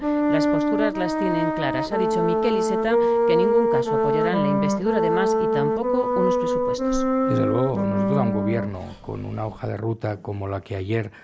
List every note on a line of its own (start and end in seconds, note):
0.00 0.92 D4
0.92 1.89 D#4
1.90 2.87 A3
2.89 3.84 A#3
3.84 4.30 A3
4.30 4.79 G3
4.83 5.80 A3
5.80 6.77 B3
6.77 7.72 C4
7.72 8.69 G3